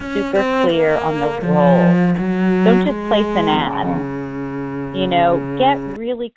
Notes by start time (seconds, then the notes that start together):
0.00 C#4
0.35 C4
0.70 A#3
1.42 F3
2.18 F#3
2.87 G#3
3.61 C#3